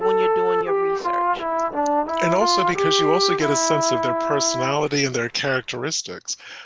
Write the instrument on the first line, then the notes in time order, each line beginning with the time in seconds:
trombone
0.00 A4
0.66 G4
1.03 F4
1.38 E4
1.72 D4
2.05 E4
2.40 F4
2.74 G4
3.40 E4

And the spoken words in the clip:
when you're doing your research And also because you also get a sense of their personality and their characteristics.